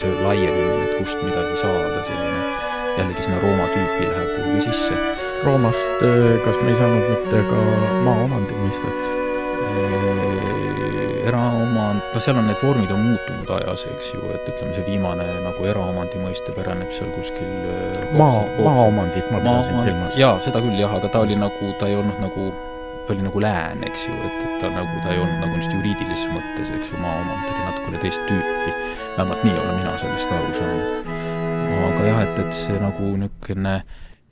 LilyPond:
<<
  \new Staff \with { instrumentName = "violin" } { \time 4/4 \tempo 4 = 58 d''4 fis''4 gis''4 a''4 | fis''4. e''8 d''4 cis''4 | b'2. fis''4~ | fis''4 dis''2. |
fis''1~ | fis''2. gis''4~ | gis''2 a''4 gis''4 | fis''2 e''2 | }
  \new Staff \with { instrumentName = "violin" } { \time 4/4 a'4 d''2 e''4~ | e''16 d'16 d''8 cis''4 b'4 ais'4 | fis'2. cis''4~ | cis''4 b'2.~ |
b'1~ | b'1~ | b'2 cis''4 gis'4 | cis''4 b'8 a'8 gis'2 | }
  \new Staff \with { instrumentName = "viola" } { \time 4/4 fis'4 a'4 b'4 a'4~ | a'8 e'8 fis'2. | d'2. fis'4~ | fis'1 |
dis'1~ | dis'2. e'4~ | e'1~ | e'4 dis'4 b2 | }
  \new Staff \with { instrumentName = "cello" } { \time 4/4 d'2 cis'8 b8 cis'4 | d'4 ais4 b4 fis4 | b2. ais4~ | ais4 b2.~ |
b1~ | b2. e'4 | e4 e'8 dis'8 cis'4 b4 | a4 b4 e2 | }
>>